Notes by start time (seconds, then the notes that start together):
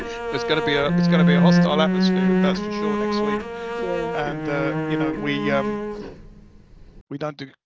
0.00 A#3
0.87 F3
1.69 F#3
2.56 G#3
3.41 A#3
4.27 D#3
5.15 G#3